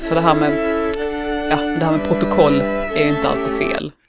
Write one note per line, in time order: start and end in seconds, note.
0.00 0.96 C#4
0.00 0.95 E4
0.00 1.93 A4
0.00 0.96 E5
0.96 1.91 D4
0.96 2.87 D4
0.96 1.90 F#5
1.90 2.87 G3
1.90 2.88 B4
1.90 3.78 E5
2.88 3.78 A3
2.88 3.78 C#4
2.88 3.33 A4
3.33 3.78 G4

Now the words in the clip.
För det här med, ja, det här med protokoll är inte alltid fel.